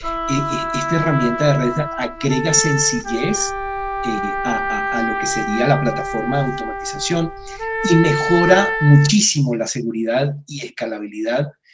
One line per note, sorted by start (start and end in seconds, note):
0.02 2.28 E4
2.28 3.03 A4
3.03 7.58 G4
7.58 9.10 A4